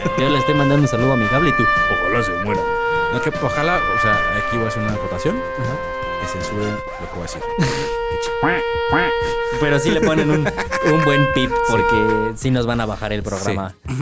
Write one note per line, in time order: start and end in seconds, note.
0.00 0.81 C5
0.81 2.45 D5
2.47 3.29 A#4
3.31 4.93 D5
4.93 7.39 C5
7.40 10.68 A#4
10.69 11.49 C5
11.49 12.31 A#4